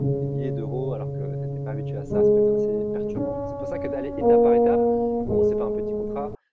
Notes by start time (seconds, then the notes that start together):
0.00 C#3
2.10 G#3
3.16 C#4
4.21 A#3
5.28 G#3